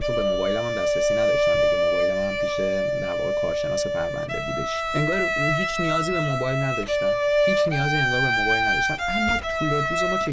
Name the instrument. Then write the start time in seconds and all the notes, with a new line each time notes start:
violin
0.01 D5
4.28 E5
6.87 D5
7.70 G5
8.98 F5
9.42 E5